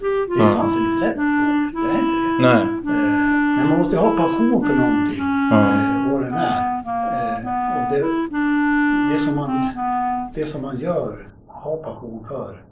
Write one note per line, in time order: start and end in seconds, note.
0.00 0.27 G4
0.27 0.56 F4
0.57 1.14 E4
1.14 1.71 D4
1.72 2.82 E4
2.82 3.96 D4
4.00 4.57 E4
4.58 5.15 D4
5.15 6.27 C#4
6.27 6.83 B3
6.83 7.40 A#3
7.42 7.99 B3
7.99 8.27 E4
8.30 9.43 D4
9.43 9.71 C4
9.73 10.30 B3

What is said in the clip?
Det Ja. fanns inte lätt. Det är inte det. Nej. Eh, men man måste ha passion för någonting. Ja. Eh, vad den är. Eh, och det, det, som man, det som man gör, har passion för.